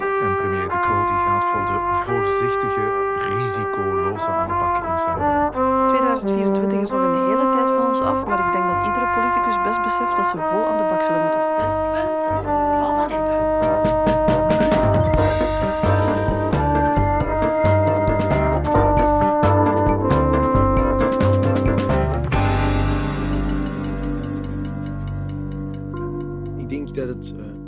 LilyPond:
\new Staff \with { instrumentName = "trombone" } { \time 4/4 \tempo 4 = 87 g'4 f'2 g'4~ | g'2 e'8 f'8 e'8 d'8 | c'4 g4 c'2 | f'2. dis'4~ |
dis'2 d'4 dis'4~ | dis'1 | d'4 dis'2 d'4~ | d'4 c'2. | }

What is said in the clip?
En premier De Croo die gaat voor de voorzichtige, risicoloze aanpak in zijn beleid. 2024 is nog een hele tijd van ons af, maar ik denk dat iedere politicus best beseft dat ze vol aan de bak zullen moeten. Het punt van Van Impe. Uh,